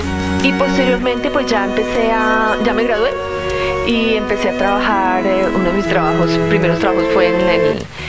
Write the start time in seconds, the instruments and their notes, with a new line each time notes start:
0.00 cello F#3, viola C#4, violin A#4 F#5
1.01 cello B3, viola B3, violin F#4 D#5
2.94 viola F#3, cello A#3, violin C#5
3.91 viola B3, cello B3, violin D#5
4.87 cello G#3, violin E4 E5
5.81 cello E3, viola E4, violin G#4
6.81 cello A3, violin A4 C5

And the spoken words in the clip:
y posteriormente pues ya empecé a, ya me gradué y empecé a trabajar, eh, uno de mis trabajos, primeros trabajos fue en, en